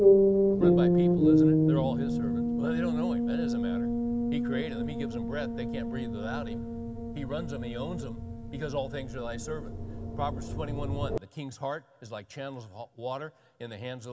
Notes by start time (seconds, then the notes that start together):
0.00 G3
0.60 F3
1.17 D#3
1.75 A#3